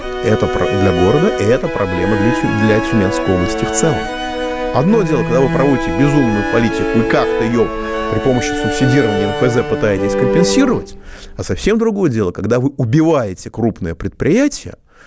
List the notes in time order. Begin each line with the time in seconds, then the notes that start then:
0.00 B3 F#4 D#5 F#5
1.63 E4 B4 G#5
2.02 D#4
2.43 C#4 C#5
2.86 B3
3.24 A3 F#5
4.03 B3 D#4 B4
4.89 E3 E4 G#5
5.69 E4
6.30 D4
6.66 C#4 A4
7.11 B3
7.51 A3 C#5
7.92 F#5
8.31 D4 A4
9.14 D3
9.93 G3 G4 B4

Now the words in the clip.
это для города, и это проблема для, для Тюменской области в целом. Одно дело, когда вы проводите безумную политику и как-то ее при помощи субсидирования НПЗ пытаетесь компенсировать, а совсем другое дело, когда вы убиваете крупное предприятие,